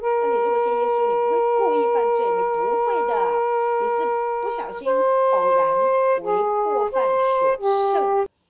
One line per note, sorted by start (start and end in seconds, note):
0.00 4.83 A#4
4.83 6.21 C5
6.21 6.90 G#4
6.91 7.57 C5
7.57 8.26 G4